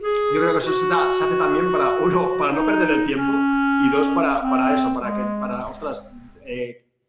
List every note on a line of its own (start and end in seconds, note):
0.00 0.62 G#4
0.63 2.49 F#4
2.49 3.11 D#4
3.13 4.38 C#4
4.39 4.99 C4
4.99 5.61 G#3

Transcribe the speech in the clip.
yo creo que eso se, hace también para, uno, para no perder el tiempo y dos, para, para eso, para que, para, ostras, eh,